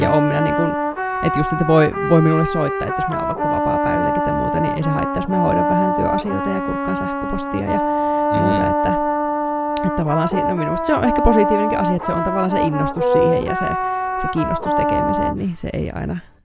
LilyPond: \new Staff \with { instrumentName = "trombone" } { \time 4/4 \tempo 4 = 125 d'2 fis'2 | g'2 fis'8 e'8 d'4~ | d'2 cis'4 d'4~ | d'4 cis'2. |
d'1~ | d'4 e'8 d'8 e'4 d'4~ | d'4 e'4 d'8 cis'8 b4 | fis'2 e'8 d'4. | }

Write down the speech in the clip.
ja on minä niin kuin, että just, että voi, voi minulle soittaa, että jos minä olen vaikka vapaa-päivilläkin tai muuta, niin ei se haittaa, jos mä hoidan vähän työasioita ja kurkkaan sähköpostia ja mm. muuta, että, että tavallaan si- no minusta se on ehkä positiivinenkin asia, että se on tavallaan se innostus siihen ja se, se kiinnostus tekemiseen, niin se ei aina,